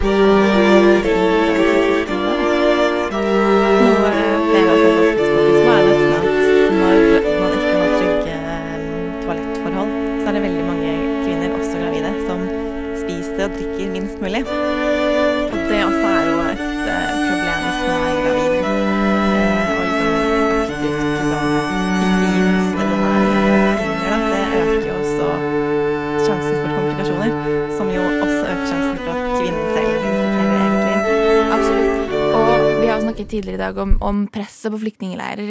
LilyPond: <<
  \new Staff \with { instrumentName = "violin" } { \time 4/4 \tempo 4 = 58 d''4 cis''4 d''4 e''4 | cis''4 d''4 a'4 d''4 | e''1~ | e''2 d''4 e''4 |
fis''2 e''2 | fis''2 e''2 | fis''1~ | fis''4 e''2 d''4 | }
  \new Staff \with { instrumentName = "violin" } { \time 4/4 ais'4 a'8 g'8 f'4 ais'4 | a'2.~ a'8 gis'8 | a'1~ | a'1~ |
a'4 b'2 a'4~ | a'2 b'4 a'4~ | a'1 | b'2 a'8 g'8 fis'4 | }
  \new Staff \with { instrumentName = "viola" } { \time 4/4 g'8 f'8 e'4 d'4 g'4 | e'4 f'4 fis'8 e'8 d'4 | cis'1~ | cis'2 d'4 e'4 |
d'2. cis'4 | d'2. cis'4 | d'1~ | d'2 cis'4 a4 | }
  \new Staff \with { instrumentName = "cello" } { \time 4/4 g4 a4 ais4 g4 | a4 d4 d'8 cis'8 b4 | a1~ | a2 b4 cis'4 |
d'4 b4 g4 a4 | d4 fis4 g4 a4 | d2. d'8 cis'8 | b8 a8 g4 a4 d4 | }
>>